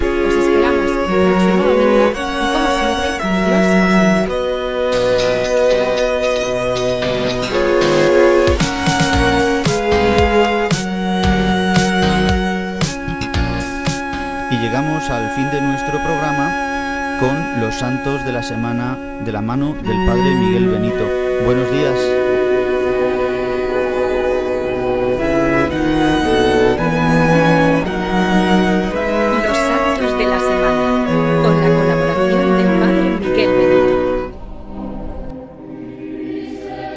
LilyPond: <<
  \new Staff \with { instrumentName = "violin" } { \time 4/4 \tempo 4 = 56 cis''2 fis''4 e''4 | dis''2. cis''4 | fis''4 f''4 fis''2 | gis''1~ |
gis''2~ gis''8 ais''8. dis''8.~ | dis''2.~ dis''8 e''8 | fis''4 gis''4 fis''4 e''4 | dis''4 cis''2 b'4 | }
  \new Staff \with { instrumentName = "violin" } { \time 4/4 gis'4 ais'8 b'8 cis''4 ais'4 | b'2. gis'4 | ais'4 b'4 cis''2~ | cis''1~ |
cis''2.~ cis''8 b'8~ | b'1~ | b'8 a'8 b'4 ais'4 b'8 cis''8 | fis'4 gis'4 fis'8 e'8 dis'4 | }
  \new Staff \with { instrumentName = "viola" } { \time 4/4 f'4 fis'4 cis'4 fis'4~ | fis'2. f'4 | cis'4 gis'4 ais'2 | f'1~ |
f'2~ f'8 fis'4.~ | fis'2.~ fis'8 e'8 | dis'4 b8 cis'8 dis'4. cis'8 | b2 ais4 fis4 | }
  \new Staff \with { instrumentName = "cello" } { \time 4/4 cis'4 fis8 gis8 ais4 fis4 | b2 b,4 b4 | ais4 gis4 fis2 | cis'1~ |
cis'2~ cis'8 fis4 b8~ | b2. b,8 cis8 | dis8 b,8 e4 fis4 gis8 ais8 | b4 e4 fis4 b,4 | }
>>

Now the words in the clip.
Os esperamos el próximo domingo y, como siempre, que Dios os bendiga. Y llegamos al fin de nuestro programa con los santos de la semana de la mano del Padre Miguel Benito. Buenos días. Los santos de la semana, con la colaboración del Padre Miguel Benito.